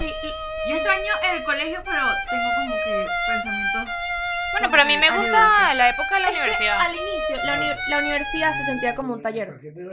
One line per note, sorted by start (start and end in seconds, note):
0.00 1.81 D#5
1.85 2.26 G5
2.27 2.67 F5
2.67 3.07 D#5
3.07 3.44 F5
3.44 3.85 G5
3.86 4.67 F5
4.69 5.06 A5
5.06 5.47 F5
5.52 6.31 G5
6.31 6.93 F5
6.94 7.35 D#5
7.36 7.76 F5
7.76 8.16 F#5
8.16 8.97 G#5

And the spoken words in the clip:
Sí, Yo extraño el colegio, pero tengo como que pensamientos... Bueno, pero a mí me gusta la época de la es que universidad. al inicio, la, uni- la universidad se sentía como un taller.